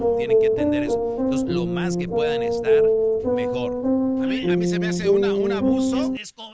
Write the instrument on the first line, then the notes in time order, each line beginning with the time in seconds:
tuba
0.00 A#3
0.27 A3
0.57 D4
0.88 A#3
1.17 C4
1.47 F3
2.11 A#3
2.64 A3
3.24 B3
3.83 C4
4.43 F3
5.02 G3
5.60 C4